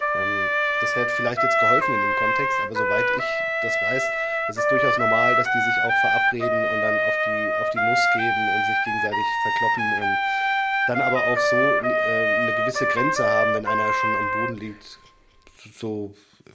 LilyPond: \new Staff \with { instrumentName = "trumpet" } { \time 4/4 \tempo 4 = 132 d''2. e''4 | c''2 b'4 e''4~ | e''2 d''4 e''4 | fis''4 g''4 dis''2~ |
dis''4 f''4 g''4. gis''8 | ais''4. gis''8 g''2 | f''8 dis''8 d''4 dis''2 | d''8 c''8 d''4 c''2 | }